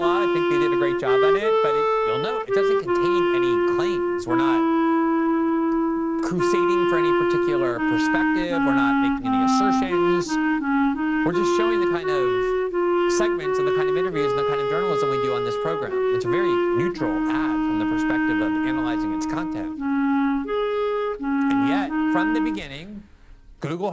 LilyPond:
\new Staff \with { instrumentName = "clarinet" } { \time 4/4 \tempo 4 = 85 f'4. g'8 a'4. g'8 | f'2 e'2~ | e'4 f'2 dis'4 | cis'4 c'4 f'8 dis'8 cis'8 dis'8 |
f'4 fis'4 f'4 fis'4 | gis'2~ gis'8 fis'8 f'4 | dis'1 | cis'4 gis'4 cis'4 dis'4 | }